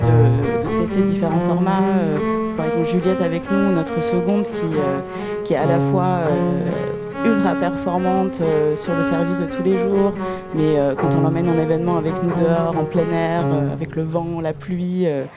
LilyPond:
\new Staff \with { instrumentName = "double bass" } { \time 4/4 \tempo 4 = 139 ais,4 ais8 a8 g4 f4 | g4 a4 ais4 c'4 | cis'4 ais4. gis8 fis4 | gis4 cis4. f4 gis8~ |
gis8 cis'2 c'4 gis8~ | gis8 cis'4. c'8 ais8 gis8 fis8~ | fis8 gis4 cis4 ais4 gis8 | fis8 f8 fis8 dis8 gis4 cis4 | }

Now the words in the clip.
de, de tester différents formats. euh, par exemple Juliette avec nous, notre seconde qui euh, qui est à la fois ultra performante euh, sur le service de tous les jours, mais euh, quand on l'emmène en événement avec nous dehors, en plein air, euh, avec le vent, la pluie,